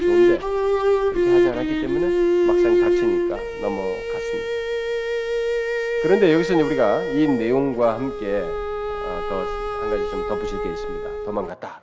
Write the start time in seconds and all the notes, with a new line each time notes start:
0.00 F4
0.41 G4
1.14 F4
1.54 D#4
1.87 F4
3.35 A#4
7.81 G#4